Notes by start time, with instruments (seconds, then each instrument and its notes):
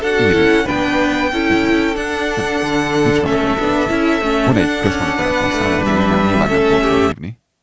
0.00 cello D4, viola F#4, violin A4 F#5
0.32 cello C#4, viola E4
0.65 cello B3, viola D4, violin B4 G5
1.32 cello C#4, viola E4, violin A4
1.95 viola D4, cello D4, violin F#5
2.61 cello D3
3.24 cello A3, viola C#4, violin E5
3.59 cello B3, viola D4
3.88 cello C#4, viola E4
4.21 cello A3, viola C#4
4.52 cello D4, viola D4, violin F#5
4.86 cello C#4
5.17 cello B3, violin B4
5.52 cello A3
5.81 cello G3, violin E5
6.47 cello A3, viola C#4, violin A4
6.81 violin G4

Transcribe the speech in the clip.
írjunk online nekik egy e-mailt. Nem tudsz. Nincs megadva e-mail cím. Van egy központi telefonszám, amit én innen nyilván nem fogok fölhívni,